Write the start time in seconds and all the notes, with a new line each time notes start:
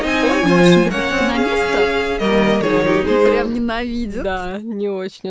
0.00 C4 D#4 D#5
0.06 G#5
0.27 C#5
0.43 F3 F4 C5
0.90 A#3 C#4 C#5 F#5
1.10 C4
1.34 C#4 G#4 F5
2.18 G3 A#3 A#4 D#5
2.60 D#3 D#4 G#4 C#5
2.86 G4
3.04 G#3 G#4 C5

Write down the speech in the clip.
Он не очень любит экономистов, Прям, прям ненавидит. да, не очень.